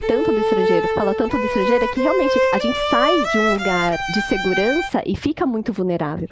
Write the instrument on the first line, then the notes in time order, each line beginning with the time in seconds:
violin
0.01 A4
1.29 B4
1.96 C5
2.59 D5
3.24 E5
3.58 F5
3.92 G5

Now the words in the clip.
tanto do estrangeiro, falar tanto do estrangeiro é que realmente a gente sai de um lugar de segurança e fica muito vulnerável.